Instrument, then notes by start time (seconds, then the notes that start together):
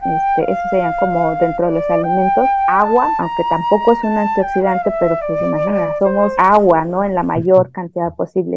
flute
0.00 G5
0.40 F5
1.63 D5
2.03 G5
2.82 A5
3.22 A#5
4.02 A5
4.41 G5
4.63 F5
4.83 E5
5.21 D5
6.03 C5